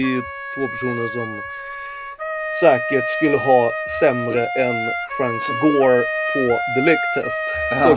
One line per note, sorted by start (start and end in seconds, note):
0.02 2.18 C#5
2.18 4.35 D#5
4.35 5.07 F5
5.08 5.81 C#5
5.81 6.49 D#5
6.49 7.21 F5
7.22 7.94 D#5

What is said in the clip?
ju två personer som säkert skulle ha sämre än Frank Gore på the lick test. Så